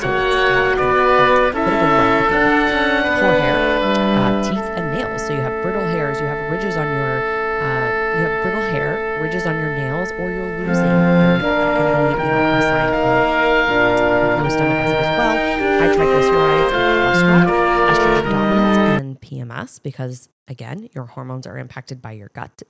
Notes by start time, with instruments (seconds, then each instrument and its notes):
0.00 cello A#3, horn F#4, oboe C#5 F#5
0.77 cello B3, oboe B4 D5
1.52 cello C#4, horn E4, oboe A4 E5
2.30 cello D4, horn D4, oboe F#5
2.70 cello C#4
3.03 cello B3, oboe B4
3.45 cello A3
3.81 cello G3, oboe E5
4.55 cello A3, horn C#4, oboe A4
10.64 cello F3, horn C4, oboe F5
11.40 cello A#3, horn D4, oboe A#4
12.17 cello D#3, horn D#4, oboe G5
12.91 cello A#3, oboe F5
13.68 cello A#2, horn D4
14.43 cello D#3, horn D#4, oboe G5
15.22 cello D#4
15.58 cello D4, horn G4
15.97 cello C4, oboe C5 D#5
16.33 cello A#3
16.71 cello A3, horn F4, oboe F5
17.13 cello F3
17.45 cello A#3, oboe A#4 D5
17.86 cello A3
18.25 cello G3, horn D#4, oboe D#5
18.63 oboe A4